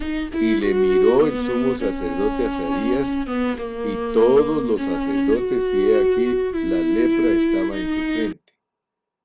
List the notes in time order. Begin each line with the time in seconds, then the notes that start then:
0.00 D#4
0.33 E4
0.61 F#4
1.19 B3
1.80 C#4
3.26 B3
3.58 A#3
4.77 C#4
5.36 F#4
6.53 E4
7.72 D#4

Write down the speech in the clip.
Y le miró el sumo sacerdote Azarías y todos los sacerdotes, y he aquí la lepra estaba en su frente.